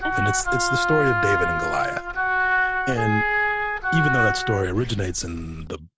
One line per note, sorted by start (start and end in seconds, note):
0.00 0.42 F#4
0.45 2.14 F4
2.14 2.95 F#4
2.95 3.80 G#4
3.82 4.67 F#4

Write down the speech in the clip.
and it's it's the story of David and Goliath. And even though that story originates in the